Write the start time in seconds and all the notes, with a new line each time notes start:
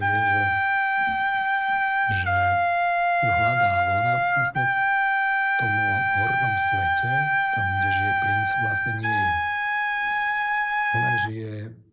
0.00 G5
2.25 F5
4.54 G5
9.02 G#5